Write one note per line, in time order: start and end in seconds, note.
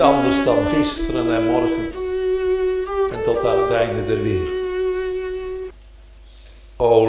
0.01 0.46 C#4
0.46 0.94 D4
0.97 1.92 E4
1.93 2.86 F#4
2.86 3.10 G4
3.14 3.35 A4
3.35 3.78 G4
3.78 5.68 F#4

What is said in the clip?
anders dan gisteren en morgen en tot aan het einde der wereld. O,